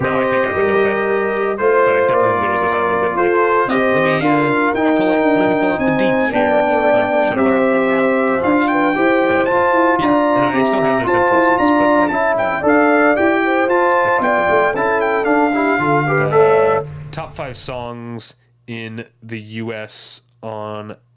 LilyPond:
<<
  \new Staff \with { instrumentName = "trumpet" } { \time 4/4 \tempo 4 = 114 dis''2. c''4 | d''2 c''4 dis''4 | f''4 g''2 gis''4 | g''2 e''2 |
f''8 g''4. a''4 ais''4~ | ais''4 a''4 ais''4 a''8 g''8 | f''4 g''4 a''4 g''4 | a''8 g''8 f''2 e''4 | }
  \new Staff \with { instrumentName = "horn" } { \time 4/4 c''4 ais'2 c''4~ | c''8 ais'4. a'4 c''4 | ais'2. c''4 | d''2 c''2~ |
c''8 b'8 c''2 d''4 | e''4 c''4 d''4 e''4 | d''4. c''4. d''4 | a'4. g'8 a'8 b'8 cis''4 | }
  \new Staff \with { instrumentName = "trombone" } { \time 4/4 g'2. f'4~ | f'2. g'4 | f'4 dis'2. | d'2 g'2 |
f'4 g'4 f'2 | g'4 f'2 e'4 | a'4 g'4 f'2 | e'4 d'8 e'8 f'8 g'8 a'4 | }
  \new Staff \with { instrumentName = "tuba" } { \time 4/4 c'4 g2 a4 | ais2 f'4 c'4 | d'4 dis'4 d'4 c'4 | b2 c'2 |
d'4 e'4 f'8 e'8 d'4 | c'4 f'8 e'8 d'4 cis'4 | d'4 e'4 f'4 b8 a8 | cis'4 d'4 d4 a4 | }
>>